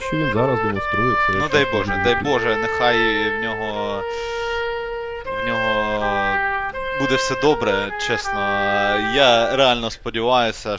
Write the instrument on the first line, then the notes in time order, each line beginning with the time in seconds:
oboe
0.00 C5
0.35 A4
0.75 D5
1.49 C5
1.86 G4
2.23 A4
3.74 A#4
5.25 C5
6.00 G4
6.73 C5
7.49 A#4
7.89 G#4
8.23 G4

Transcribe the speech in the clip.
що він зараз демонструє, це. Ну, дай Боже, дай Боже, нехай в нього. В нього буде все добре, чесно. Я реально сподіваюся,